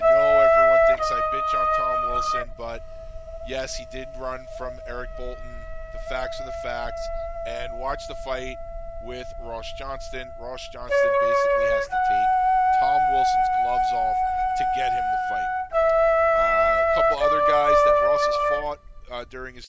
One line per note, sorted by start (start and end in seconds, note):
0.00 0.97 E5
0.97 2.41 D#5
2.41 10.88 E5
10.89 11.85 C#5
11.86 15.71 F#5
15.71 17.16 E5
17.19 18.65 D5